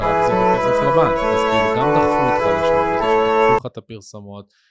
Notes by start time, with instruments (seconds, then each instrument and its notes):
0.00 bassoon E3, trombone E4, flute G#4, violin B4
0.29 bassoon F#3, flute A4
0.62 bassoon G#3, flute B4
0.87 bassoon E3
1.16 bassoon A3, violin C#5
1.50 flute A4
1.79 bassoon D3, trombone F#4, violin B4
2.39 bassoon E3, trombone E4, flute G#4
3.00 bassoon A3, flute A4, violin C#5